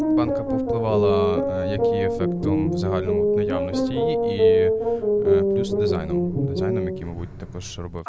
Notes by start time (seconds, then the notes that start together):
0.00 D#4
0.26 C#4
0.46 C4
0.66 A#3
0.90 G#3
1.34 C#4
1.78 A#3
2.19 F3
2.42 D#3
2.63 F3
2.83 F#3
3.05 G#3
3.49 C#4
3.72 C4
3.95 A#3
4.37 A3
4.80 A#3
5.00 G#3
5.24 G3
5.71 G#3
5.87 F#3
6.09 F3
6.35 C#3
6.55 F#3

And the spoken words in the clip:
банка повпливала е, як і ефектом в загальному наявності її, і е, плюс дизайном. Дизайном, який, мабуть, також робив.